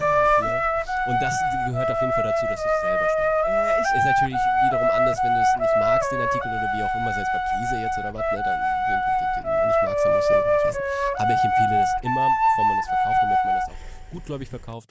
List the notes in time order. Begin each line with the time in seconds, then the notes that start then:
0.00 D5
0.41 E5
0.86 F#5
1.72 E5
2.56 D#5
3.42 E5
3.84 G5
4.31 F#5
4.71 E5
5.15 F#5
5.58 E5
6.01 C#5
6.40 F#5
8.16 E5
8.36 F#5
9.43 E5
9.86 D5
10.73 C#5
11.14 F#5
12.04 A5
12.85 F#5